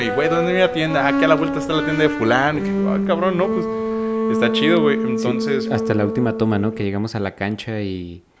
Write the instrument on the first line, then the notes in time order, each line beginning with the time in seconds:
double bass
0.00 B3
0.84 C#4
1.68 D4
2.56 G3
3.42 A3